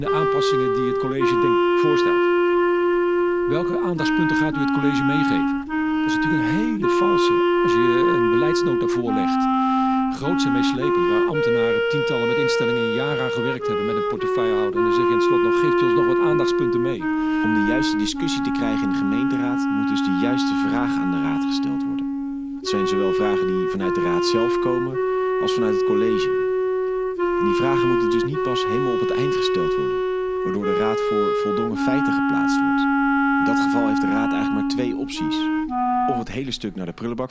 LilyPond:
\new Staff \with { instrumentName = "clarinet" } { \time 4/4 \tempo 4 = 53 g'4 f'2~ f'8 dis'8 | cis'4 dis'4 f'2 | c'4 cis'8 f'8 ais'2 | gis'8 fis'8 f'2 dis'4 |
cis'1 | fis'4 f'4 fis'2 | f'4 fis'2 gis'4 | cis'2. dis'8 b8 | }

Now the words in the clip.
de aanpassingen die het college denkt voorstaat? Welke aandachtspunten gaat u het college meegeven? Dat is natuurlijk een hele valse. Als je een beleidsnota voorlegt, groots en meeslepend, waar ambtenaren tientallen met instellingen een jaar aan gewerkt hebben met een portefeuillehouder. En dan zeg je in het slot nog, geeft je ons nog wat aandachtspunten mee. Om de juiste discussie te krijgen in de gemeenteraad moet dus de juiste vraag aan de raad gesteld worden. Het zijn zowel vragen die vanuit de raad zelf komen als vanuit het college. En die vragen moeten dus niet pas helemaal op het eind gesteld worden, waardoor de raad voor voldongen feiten geplaatst wordt. In dat geval heeft de raad eigenlijk maar twee opties. Of het hele stuk naar de prullenbak